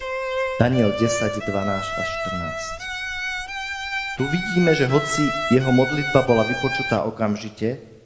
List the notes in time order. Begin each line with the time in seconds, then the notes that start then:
0.00 C5
0.72 D5
1.40 E5
2.79 F#5
3.47 G5
4.19 F#5
4.88 E5
5.60 F#5
6.27 G5